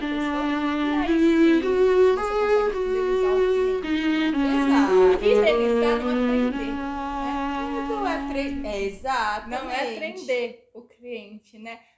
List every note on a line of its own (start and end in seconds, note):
0.00 1.06 D4
1.06 1.61 E4
1.62 2.16 F#4
2.16 2.71 G#4
2.72 3.82 F#4
3.83 4.33 D#4
4.33 4.87 C#4
4.87 5.14 F#3
5.21 5.47 G#3
5.47 6.00 A#3
6.00 6.52 B3
6.52 8.70 C#4